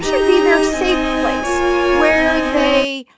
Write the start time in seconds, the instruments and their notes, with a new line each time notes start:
0.00 cello D#4, viola G4, violin D#5 A#5
0.71 cello C4, viola D#4, violin G#5
1.42 cello A#3, viola F4, violin C#5
2.11 cello C4, viola D#4, violin D#5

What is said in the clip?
should be their safe place where they